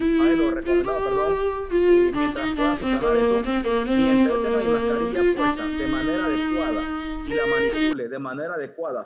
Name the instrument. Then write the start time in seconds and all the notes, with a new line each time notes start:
viola
0.00 E4
0.66 F4
0.84 G4
1.70 F4
2.14 D4
2.36 D#4
2.56 D4
2.81 C4
3.01 A#3
3.44 C4
3.64 A#3
3.86 C4
4.28 A#3
5.14 F4
5.36 D4
5.56 D#4
7.30 A#4
7.73 D#4